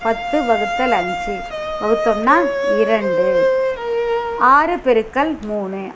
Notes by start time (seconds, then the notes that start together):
0.00 F5
1.50 D#5
2.27 C#5
3.01 C5
3.76 A#4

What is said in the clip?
பத்து வகுத்தல் அஞ்சு. வகுத்தோம்னா இரண்டு. ஆறு பெருக்கல் மூணு.